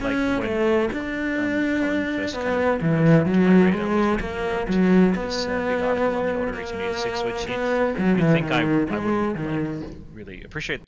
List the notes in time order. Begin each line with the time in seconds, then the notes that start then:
0.00 C#4
0.42 A3
0.92 D4
2.33 B3
2.81 E3
3.26 F#3
3.72 G#3
4.20 A#3
4.67 F#3
5.15 B3
6.53 A#3
7.47 B3
7.98 F#3
8.19 E3
8.40 D#3
8.89 G#3
9.35 D#3